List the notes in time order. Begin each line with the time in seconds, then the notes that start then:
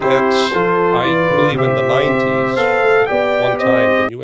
0.00 C4 E4 G4 C5
0.52 F3 F4 A4
1.01 E3 B4 D5
1.30 D3
1.51 C3 G4 C5
1.57 E5
2.05 C4
2.56 B3 A4 F5
2.81 A3
3.06 B3 G4 D5 G5
3.58 C4 C5 D#5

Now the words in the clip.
that I believe in the 90s, the, one time the New